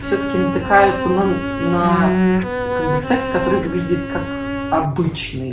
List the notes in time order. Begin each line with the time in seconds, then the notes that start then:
0.02 C#4
0.61 C4
1.21 C#4
1.81 F#3
2.42 B3
3.02 C4
3.65 C#4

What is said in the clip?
все-таки натыкаются на, на как бы секс, который выглядит как обычный,